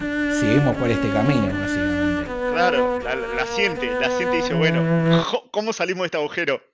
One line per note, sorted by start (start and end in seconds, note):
0.00 0.74 D4
0.74 1.49 C#4
1.50 2.25 D4
2.26 3.01 B3
3.01 3.76 A#3
3.76 4.50 B3
4.50 5.24 E3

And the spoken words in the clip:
seguimos por este camino, básicamente. Claro, la, siente, la siente y dice, bueno, ¿cómo salimos de este agujero?